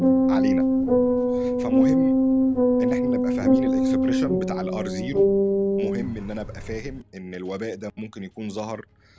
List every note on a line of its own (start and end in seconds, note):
0.00 0.86 C4
0.87 1.71 B3
1.71 2.55 C4
2.55 3.41 B3
3.44 4.27 C4
4.27 5.13 F#3
5.13 5.99 G3